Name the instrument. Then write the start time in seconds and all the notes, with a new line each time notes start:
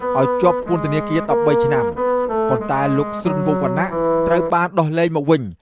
bassoon
0.00 B3
0.66 G#3
1.27 A#3
1.95 B3
2.28 A3
2.58 G#3
3.23 F#3
3.89 E3